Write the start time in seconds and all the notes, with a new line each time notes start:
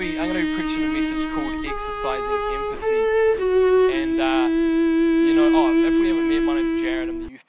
0.00 D#4
1.66 G#4
2.81 A4
3.38 F#4
3.92 E4